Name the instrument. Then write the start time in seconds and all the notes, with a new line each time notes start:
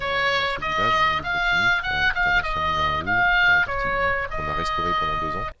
oboe
0.00 C#5
0.61 D#5
1.23 F5
1.82 F#5
2.14 F5
2.42 D#5
3.06 F5
3.66 C#5
4.30 D#5